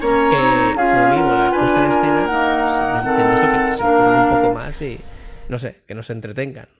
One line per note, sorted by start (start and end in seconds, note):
0.00 0.35 A#3
0.00 0.37 C#4
0.00 0.76 C#5
0.00 0.76 A#5
0.35 0.73 C4
0.35 0.75 D#4
0.74 1.50 C#4
0.74 2.29 F4
0.74 1.14 G#4
0.74 1.14 F5
1.14 1.51 A#4
1.14 1.51 F#5
1.51 2.29 D4
1.51 1.88 B4
1.51 2.26 G#5
1.88 3.02 A#4
2.26 3.02 A#3
2.26 3.03 D#4
2.26 3.78 F#5
3.02 3.79 D#3
3.02 3.78 C4
3.02 3.77 A4
3.77 4.55 A#3
3.77 4.57 D4
3.77 4.53 A#4
3.77 4.56 F5